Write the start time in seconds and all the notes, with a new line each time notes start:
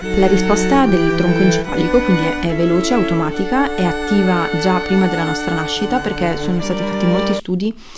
0.00 F#3 D#4 A4 F#5
0.82 E3 E4 G4 G5
1.26 A4
1.64 B3 D4 B4 F#5
2.48 C#4 E4 A4 E5
3.30 D4 F#5
5.76 D3
6.59 G3 A#4 D5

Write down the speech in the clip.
La risposta del tronco encefalico quindi è, è, veloce, automatica, è attiva già prima della nostra nascita perché sono stati fatti molti studi